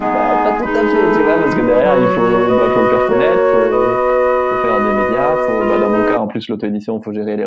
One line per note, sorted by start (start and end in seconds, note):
0.00 0.93 G#3
0.00 0.61 B3
0.00 0.60 D#4
0.00 0.61 G#4
0.61 1.85 D#4
0.61 1.54 G#4
0.61 1.85 B4
0.93 1.23 A3
1.23 1.82 G#3
1.54 2.16 B4
1.82 2.44 F#3
1.82 5.56 F#4
1.82 2.48 C#5
2.17 2.47 A#4
2.47 3.08 B3
2.47 3.09 B4
2.47 3.09 D#5
3.08 3.70 A#3
3.08 3.69 C#5
3.08 3.70 C#5
3.69 6.17 B3
3.69 5.55 B4
3.69 6.17 D#5
5.57 5.88 F4
5.57 6.17 G#4
5.89 6.17 D#4